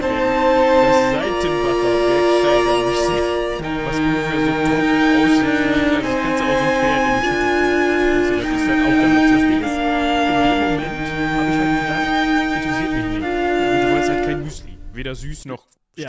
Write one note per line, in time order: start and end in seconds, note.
0.00 1.20 C4
0.00 1.23 D#4
0.00 1.19 C5
0.00 1.21 A5
1.19 3.58 A#3
1.19 3.62 F4
1.19 3.59 D5
1.19 3.61 A#5
3.58 4.79 D#3
3.58 7.21 D#4
3.58 6.03 A#4
3.58 6.02 G5
4.79 5.40 D#4
5.43 6.01 D4
6.01 7.21 C4
6.01 7.21 C5
6.01 8.42 G#5
7.21 8.42 D4
7.21 8.41 F4
7.21 14.42 A#4
8.42 9.61 D#4
8.42 9.62 D#4
8.42 9.62 G5
9.61 10.81 A#3
9.61 10.81 D4
9.61 10.78 F5
10.78 13.21 D#4
10.78 13.18 G5
10.84 12.02 D#3
12.02 13.21 D#4
13.20 14.41 D4
13.20 14.43 F4
13.20 14.40 F5